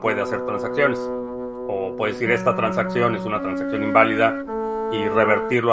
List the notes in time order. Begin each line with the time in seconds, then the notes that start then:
0.00 B2
2.24 F#3
3.33 C#4
4.46 A3